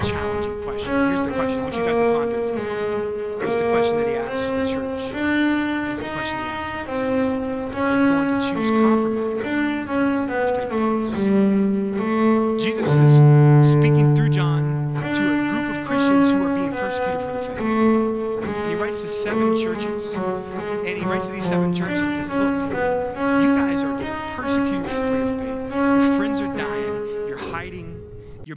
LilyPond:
\new Staff \with { instrumentName = "double bass" } { \time 4/4 \tempo 4 = 70 gis4 cis'8 c'8 ais4 gis4 | ais4 c'4 d'4 dis'4 | c'4 cis'4 a4 d'8 cis'8 | b8 a8 g4 a4 d4~ |
d4. d'4 cis'4 b8~ | b8 a4 gis4 a8 gis8 fis8 | gis8 fis8 f8 d'8 cis'8 b8 cis'4 | dis'8 cis'8 c'4 cis'4 gis4 | }